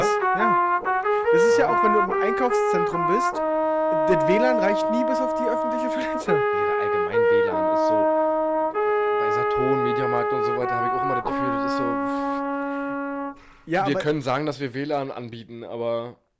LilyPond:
\new Staff \with { instrumentName = "trombone" } { \time 4/4 \tempo 4 = 144 gis'8 fis'8 f'4 fis'8 gis'8 ais'4 | f'4 g'4 gis'4 f'4 | dis'1~ | dis'2. gis'4~ |
gis'4 ais'4 dis'2~ | dis'4 gis'2.~ | gis'4. fis'4. cis'4~ | cis'1 | }